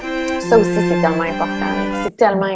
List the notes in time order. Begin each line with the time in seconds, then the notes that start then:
0.00 C4 E4 C5 G5
0.41 F3 F4 A5
1.04 E4
1.24 G3 D4 G5
1.68 B4
1.91 F5